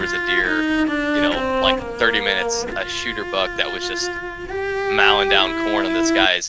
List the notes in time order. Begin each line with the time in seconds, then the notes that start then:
0.00 F4
0.47 D#4
0.87 D4
1.34 C4
1.78 A#3
2.70 F4
4.49 G4
5.37 E4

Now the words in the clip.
was a deer. You know, like 30 minutes, a shooter buck that was just mowing down corn on this guy's,